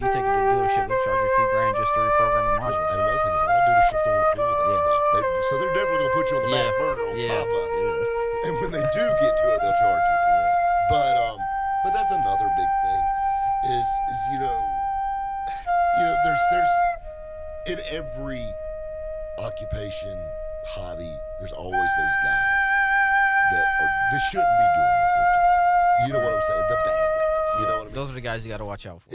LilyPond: \new Staff \with { instrumentName = "flute" } { \time 4/4 \tempo 4 = 69 g'4 c''4 d''4 dis''4 | f''8 dis''8 d''4 c''2 | ais'2 dis''4 f''4~ | f''4 g''2.~ |
g''2 f''4. dis''8~ | dis''1~ | dis''4 g''2. | f''2 dis''2 | }